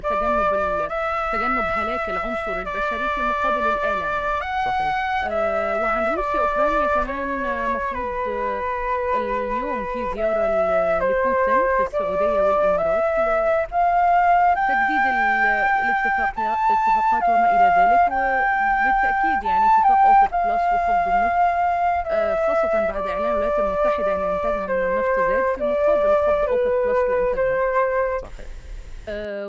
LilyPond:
\new Staff \with { instrumentName = "flute" } { \time 4/4 \tempo 4 = 68 d''4 e''2 d''4~ | d''4 fis''4 e''4 d''4 | cis''4 b'2~ b'8 e''8~ | e''8 c''4 d''4 e''4 f''8~ |
f''8 g''2 a''4 f''8~ | f''8 g''4. a''8 g''8 f''4~ | f''4 e''4 d''2 | c''4 d''4 b'4 c''4 | }